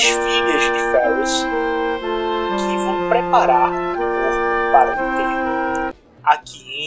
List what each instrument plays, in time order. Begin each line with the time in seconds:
0.00 bassoon A#3, clarinet F4, oboe D5, flute G5
1.01 bassoon C4, clarinet E4, oboe C5
1.50 bassoon A#3
1.99 bassoon A3, clarinet F4, flute A5
2.49 bassoon G3
2.97 bassoon F3
3.50 oboe D5
3.71 oboe E5
3.94 bassoon A#3, flute G5
4.00 oboe D5
4.94 bassoon C4, clarinet E4, oboe C5
5.44 oboe A#4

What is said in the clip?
filhas de Ferris que vão preparar o corpo para o enterro. Aqui